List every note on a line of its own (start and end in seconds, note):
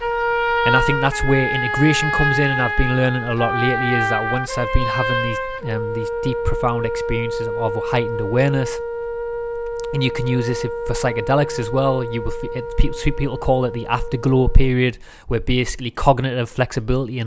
0.00 1.10 A#4
1.10 3.37 G#4
3.37 4.48 G4
4.48 5.61 C5
5.61 14.67 A#4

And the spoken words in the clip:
and I think that's where integration comes in. And I've been learning a lot lately is that once I've been having these um, these deep, profound experiences of, of heightened awareness, and you can use this for psychedelics as well. You will it, people people call it the afterglow period, where basically cognitive flexibility in